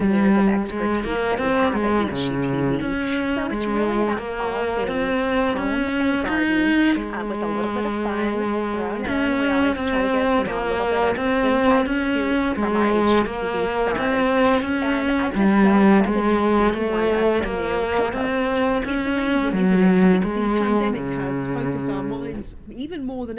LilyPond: \new Staff \with { instrumentName = "cello" } { \time 4/4 \tempo 4 = 86 g4 gis8 ais8 c'8 gis8 cis4 | cis'4 gis4 ais4 c'4 | cis'4 dis'4 gis2~ | gis4 cis'4 c'4 ais4 |
c'4 cis'4 gis4 ais4 | c'4 cis'4 g4 gis4 | a4 ais4 c'4 cis'4 | fis4 gis4 cis2 | }